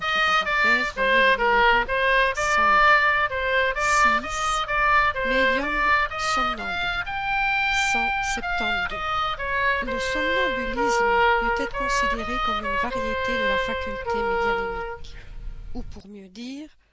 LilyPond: \new Staff \with { instrumentName = "oboe" } { \time 4/4 \tempo 4 = 128 dis''4 d''4 c''4 ais'4 | c''4 d''2 c''4 | d''4 dis''4 d''4 c''4 | d''4 dis''4 f''4 g''4~ |
g''2 f''4 dis''4 | cis''4 c''2 ais'4~ | ais'4 cis''4 dis''4 cis''8 c''8~ | c''2 ais'2 | }